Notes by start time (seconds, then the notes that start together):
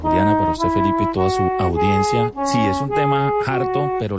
0.02 D#4
0.56 E4
1.14 F#4
1.72 G#4
2.32 C#4
2.88 G#4
3.47 F#4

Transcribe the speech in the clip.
Juliana, para usted, Felipe, y toda su audiencia. Sí, es un tema harto, pero